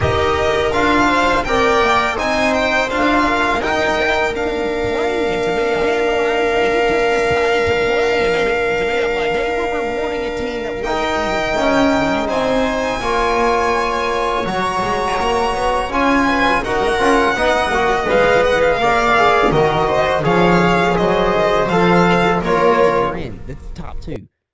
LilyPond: <<
  \new Staff \with { instrumentName = "violin" } { \time 4/4 \tempo 4 = 83 dis''4 f''4 g''4 gis''8 g''8 | f''4 g''4 f''2~ | f''1~ | f''2. g''4~ |
g''4 gis''2. | ais''2 gis''4 fis''4~ | fis''4 f''8 fis''16 f''4~ f''16 dis''4 | f''4 dis''4 f''4 cis''4 | }
  \new Staff \with { instrumentName = "viola" } { \time 4/4 ais'4. c''8 d''4 c''4~ | c''8 ais'2.~ ais'8~ | ais'1~ | ais'1~ |
ais'4 c''4 cis''2~ | cis''2~ cis''8 b'8 ais'4 | dis''2 d''4 ais'8 c''8 | cis''4 c''2 ais'4 | }
  \new Staff \with { instrumentName = "trombone" } { \time 4/4 g'4 f'4 ais'4 dis'4 | f'4 dis'4 d'2~ | d'1~ | d'2. dis'4~ |
dis'2 f'2 | fis'2 f'4 fis'8 f'8 | dis'8 fis'8 b'4 ais'8 gis'8 fis'4 | gis'2 a'4 f'4 | }
  \new Staff \with { instrumentName = "double bass" } { \time 4/4 dis'4 d'4 c'8 ais8 c'4 | d'4 dis'4 ais2~ | ais1~ | ais2. dis'4 |
cis'4 c'4 ais2 | fis8 gis8 ais8 b8 cis'4 dis'8 cis'8 | b8 ais8 gis4 ais4 dis4 | f4 fis4 f4 ais4 | }
>>